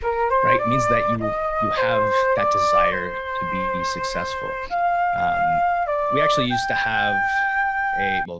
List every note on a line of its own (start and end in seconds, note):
0.02 0.30 A#4
0.30 0.58 C5
0.58 1.17 D5
1.20 1.76 D#5
1.76 2.35 C5
2.35 2.91 D5
2.91 4.68 C5
4.69 5.87 F5
5.87 6.45 D5
6.49 8.25 G5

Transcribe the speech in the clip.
right it means that you you have that desire to be successful um, we actually used to have a well